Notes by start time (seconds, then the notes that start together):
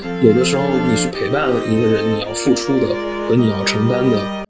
0.00 F3 C4 A4 F5
0.56 D4
1.12 C4 D#4 G4 D#5
1.68 A4
2.24 A#3 F4 A#4 D5
2.78 G#3
3.35 G3 G4 D#5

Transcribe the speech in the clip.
有的时候你去陪伴一个人，你要付出的和你要承担的，